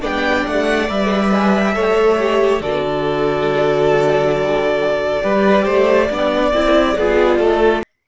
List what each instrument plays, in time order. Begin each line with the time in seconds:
0.00 cello B3, viola D4, violin D5 G5
0.46 cello A3, violin F#5
0.88 cello G3, viola B4, violin E5
1.74 cello A3, viola A4, violin C#5
2.18 viola G4
2.60 cello D3, viola F#4, violin A4 D5
5.21 cello G3, viola G4, violin B4
5.64 cello A3, violin C5
6.10 cello B3, viola D4, violin D5
6.53 cello C4, viola E4
6.97 cello B3, viola F4, violin G#4
7.38 cello A3, violin A4